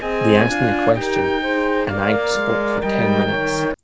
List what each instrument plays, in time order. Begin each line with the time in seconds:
0.00 cello C4, horn G#4, saxophone D#5, oboe G#5
0.46 cello D4, horn F4, saxophone F5
0.94 cello D#4, horn G4, saxophone A#4, oboe G5
1.41 horn G#4, saxophone C5
1.88 cello A#3, horn A#4, saxophone D5, oboe F5
2.35 cello G#3
2.81 cello G3, saxophone D#5, oboe G5
3.28 cello D#3, saxophone C#5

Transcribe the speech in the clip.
they asked me a question, and I spoke for ten minutes,